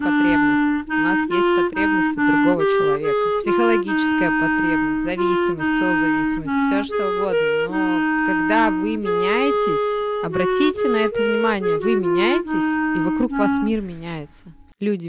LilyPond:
\new Staff \with { instrumentName = "clarinet" } { \time 4/4 \tempo 4 = 140 d'2 dis'4 f'4 | dis'4 d'4 g'4 gis'4 | f'4 dis'2. | f'4 dis'2 cis'4 |
gis'4 ais'4 dis'2~ | dis'4 gis'2. | fis'4 gis'4 ais'4 gis'8 fis'8 | f'4 dis'2 cis'4 | }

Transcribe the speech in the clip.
потребность. У нас есть потребность у другого человека. Психологическая потребность, зависимость, созависимость, все что угодно. Но когда вы меняетесь, обратите на это внимание, вы меняетесь, и вокруг вас мир меняется. Люди